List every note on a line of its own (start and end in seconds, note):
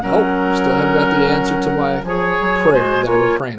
0.00 2.03 F#3
0.00 2.03 C#4
0.00 2.05 A#4
0.00 2.02 F#5
2.03 2.37 F3
2.03 2.74 G#4
2.03 2.74 C#5
2.03 3.38 G#5
2.40 2.72 F#3
2.72 3.05 G#3
2.72 3.05 F#4
2.72 3.05 C5
3.05 3.39 A#3
3.05 3.38 F4
3.05 3.38 C#5